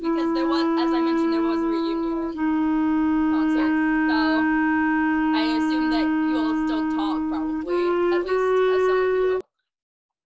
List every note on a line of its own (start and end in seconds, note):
0.00 2.34 E4
2.34 7.63 D#4
7.65 8.24 F4
8.25 9.41 F#4